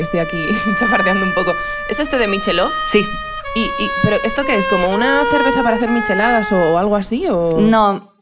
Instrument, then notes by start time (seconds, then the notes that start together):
oboe
0.00 D5
2.04 D#5
3.43 C#5
4.41 C5
4.90 A#4
5.84 G#4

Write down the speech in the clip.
estoy aquí chafardeando un poco. ¿Es este de Michelov? Sí. Y, ¿Pero esto qué es? ¿Como una cerveza para hacer micheladas o, algo así? O... No,